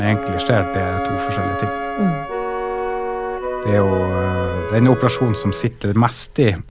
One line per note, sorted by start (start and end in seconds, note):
0.00 2.26 C#4
0.00 2.28 G#4
0.00 3.40 C#5
0.00 2.26 F5
2.26 3.38 A#3
2.26 4.54 F#4
2.26 3.39 F#5
3.38 4.52 B3
3.38 5.67 B4
3.38 4.54 D#5
4.54 5.67 E3
4.54 5.69 G#4
4.54 5.67 C#5